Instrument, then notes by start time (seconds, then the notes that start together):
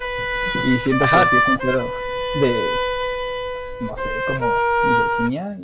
oboe
0.00 B4
0.90 D5
1.59 C5
1.77 B4
3.96 C5
4.40 A#4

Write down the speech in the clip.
y siento que es un pedo de no sé, como misoginia.